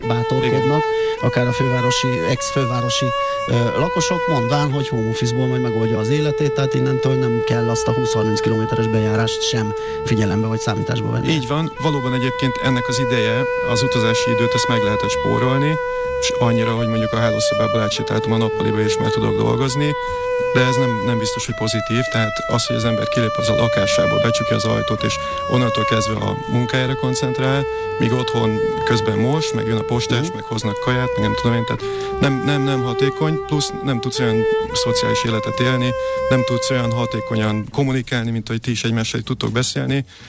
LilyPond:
\new Staff \with { instrumentName = "violin" } { \time 4/4 \tempo 4 = 51 a'4 b'4 cis''4 b'4 | a'1~ | a'2 b'2~ | b'2~ b'16 d''4 a'8.~ |
a'8. b'4. e''4 d''8.~ | d''4~ d''16 cis''4 a'4.~ a'16~ | a'2 b'4 g'4~ | g'4 a'8 b'8 c''2 | }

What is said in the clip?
bátorkodnak, Igen. akár a fővárosi, ex-fővárosi ö, lakosok, mondván, hogy home office-ból majd megoldja az életét, tehát innentől nem kell azt a 20-30 kilométeres bejárást sem figyelembe vagy számításba venni. Így van, valóban egyébként ennek az ideje, az utazási időt ezt meg lehetett spórolni, és annyira, hogy mondjuk a hálószobából átsétáltam a nappaliba, és már tudok dolgozni, de ez nem, nem biztos, hogy pozitív, tehát az, hogy az ember kilép az a lakásából, becsukja az ajtót, és onnantól kezdve a munkájára koncentrál, míg otthon közben most, meg jön a postás, mm. meg hoznak kaját, meg nem tudom én, tehát nem, nem, nem hatékony, plusz nem tudsz olyan szociális életet élni, nem tudsz olyan hatékonyan kommunikálni, mint hogy ti is egymással tudtok beszélni,